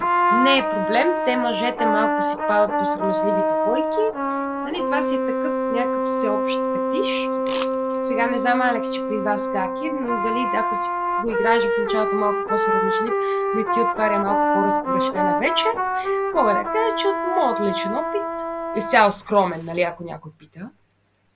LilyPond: \new Staff \with { instrumentName = "trombone" } { \time 4/4 \tempo 4 = 101 f'4 dis'2 d'4 | dis'8 d'8 dis'2 cis'4 | c'1~ | c'1~ |
c'4 f'2 ais'4 | g'4 a'4 g'4 f'8 e'8 | d'4 c'8 d'8 e'8 fis'8 g'8 f'8 | e'1 | }